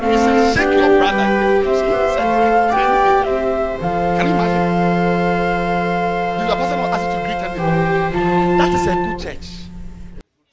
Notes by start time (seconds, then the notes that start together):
0.00 A3 C4 A4 F5
0.54 B3 D4 G4 G5
1.07 G3 G4 B4
1.60 C4 C5 E5
1.91 B3
2.17 A3 A4 F5
2.69 B3 G4 D5 G5
3.23 C4 C5 E5
3.80 F3 A4 F5
7.57 E3 G4 G5
8.11 F3 F4 A5